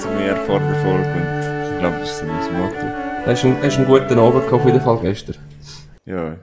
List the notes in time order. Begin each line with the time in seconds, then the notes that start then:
0.00 A3 C#4 A4 E5
0.45 D3 D4 F#5
1.81 D4
2.25 C#4 E4 A5
2.52 G5
2.60 A5
2.72 D4 F#5
2.93 C#4
3.19 B3 B4
3.41 A3
3.62 G3 E5
4.07 A3 C#4 A4
4.52 D3 A3 F#5